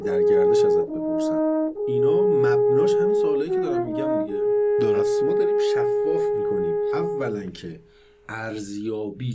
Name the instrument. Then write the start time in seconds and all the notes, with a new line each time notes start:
horn
0.00 G#4
0.87 D#4
1.75 G#4
3.46 F#4
3.65 F4
3.84 D#4
4.27 G#4